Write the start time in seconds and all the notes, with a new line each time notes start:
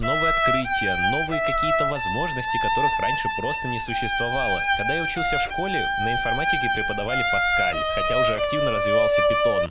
0.03 E5
0.63 G5
1.30 E5
1.94 A5
3.87 G5
5.16 F5
5.50 G5
7.08 F5
7.72 D#5
8.37 D5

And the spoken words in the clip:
новые открытия, новые какие-то возможности, которых раньше просто не существовало. Когда я учился в школе, на информатике преподавали Паскаль, хотя уже активно развивался Питон.